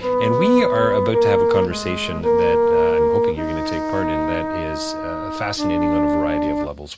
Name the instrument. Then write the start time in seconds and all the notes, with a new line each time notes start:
bassoon
0.00 B3
1.12 A#3
1.68 G#3
2.22 A#3
3.35 D#4
5.57 D4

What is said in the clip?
And we are about to have a conversation that uh, I'm hoping you're going to take part in that is uh, fascinating on a variety of levels.